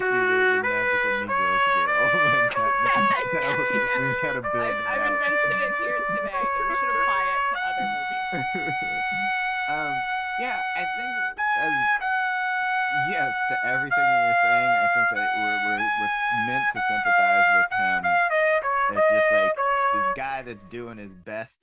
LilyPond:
\new Staff \with { instrumentName = "trumpet" } { \time 4/4 \tempo 4 = 95 fis'4 b'4 cis''4 d''4 | cis''4 b'2 d''4~ | d''2 cis''2 | fis''1~ |
fis''2 gis''4 fis''4~ | fis''2 f''2 | fis''4 gis''4. fis''8 f''4 | fis''8 f''8 dis''8 cis''8 dis''4 cis''4 | }